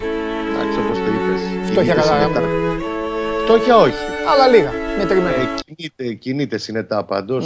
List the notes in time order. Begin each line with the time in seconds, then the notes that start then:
0.00 A3 C#4 E4 A4
0.48 G#3
0.93 F#3 F#4
1.44 A4
1.87 E3 E4 B4
2.33 G#4
2.78 A3 A4 C#5
3.72 D4 F#5
4.69 C#4 E4 E5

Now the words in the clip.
Εντάξει, όπως το είπες. Φτώχεια κατάγαμε. Φτώχεια όχι. Αλλά λίγα, μετρημένα. Ε, κινείται, κινείται συνετά πάντως.